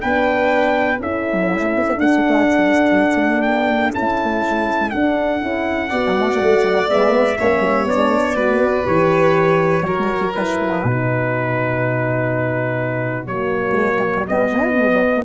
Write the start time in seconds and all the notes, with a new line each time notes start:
0.00 B3 D4 B4 G5
0.99 C#4 E4 A4 E5
1.96 D4 F#5
3.42 G5
3.93 C#4 E4 A5
4.90 D4 F#5
5.41 C#4 E4
5.89 B3 F#4 D5
6.41 A3
6.88 G#3 B3 E5
7.38 A#3 C#4 C#5
7.84 B3 D4 D5
8.35 F#4 B4
8.83 E3 G4 C#5
9.84 F#3 F#4 A#4
10.34 E4 B4
10.83 B2 D#4 F#4
13.26 F#3 A#3 C#5
14.27 B3 D#5